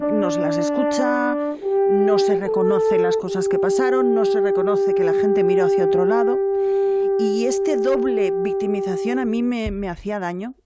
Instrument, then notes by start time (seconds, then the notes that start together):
horn
0.00 D4
1.61 G4
2.44 A4
3.25 G4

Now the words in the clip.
No se las escucha, no se reconoce las cosas que pasaron, no se reconoce que la gente miró hacia otro lado. Y este doble victimización a mí me, me hacía daño.